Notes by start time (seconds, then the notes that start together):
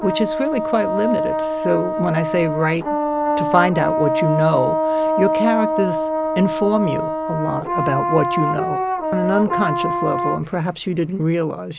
0.00 D#4
2.84 D4
3.71 D#4
7.65 F4
8.56 F#4
9.00 D#4
9.49 F4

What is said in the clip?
which is really quite limited. So when I say write to find out what you know, your characters inform you a lot about what you know on an unconscious level, and perhaps you didn't realize.